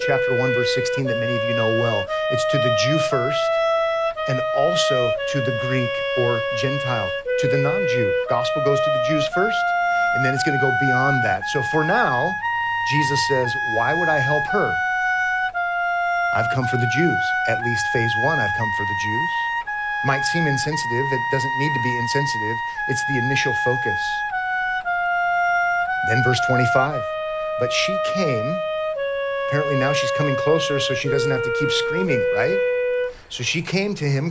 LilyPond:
\new Staff \with { instrumentName = "clarinet" } { \time 4/4 \tempo 4 = 58 b'4 cis''4 dis''4 e''4 | dis''4 cis''2 b'4 | dis''4 f''4 fis''4 gis''4 | ais''4 gis''4 fis''4 f''4 |
fis''4 gis''4 ais''4 gis''4 | ais''2 gis''4. fis''8 | f''4 fis''8 f''8 dis''2 | cis''2 ais'4 b'4 | }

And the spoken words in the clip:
chapter 1, verse 16, that many of you know well, it's to the Jew first and also to the Greek or Gentile, to the non Jew. Gospel goes to the Jews first, and then it's going to go beyond that. So for now, Jesus says, Why would I help her? I've come for the Jews. At least phase one, I've come for the Jews. Might seem insensitive. It doesn't need to be insensitive. It's the initial focus. Then verse 25. But she came. Apparently now she's coming closer so she doesn't have to keep screaming, right? So she came to him